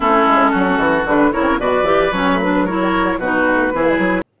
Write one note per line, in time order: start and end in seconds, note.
0.00 0.26 A3
0.00 1.06 C#4
0.00 0.51 E4
0.00 1.07 A4
0.26 0.52 G#3
0.51 0.78 F#3
0.51 1.30 F#4
0.78 1.05 E3
1.05 1.31 D3
1.05 1.32 D4
1.05 1.32 B4
1.32 1.59 C#3
1.32 1.59 E4
1.32 1.59 A#4
1.32 1.59 C#5
1.59 1.82 B2
1.59 1.85 F#4
1.59 2.64 B4
1.59 2.12 D5
1.82 2.09 E3
1.82 2.11 G4
2.12 3.17 F#3
2.12 2.39 C#4
2.12 2.38 C#5
2.40 2.67 D4
2.40 2.65 B4
2.64 3.20 E4
2.64 3.17 A#4
2.64 3.18 C#5
3.17 3.70 B2
3.17 3.73 D#4
3.17 3.72 F#4
3.17 4.22 B4
3.73 3.98 E3
3.73 4.22 E4
3.73 4.22 G#4
3.98 4.22 F#3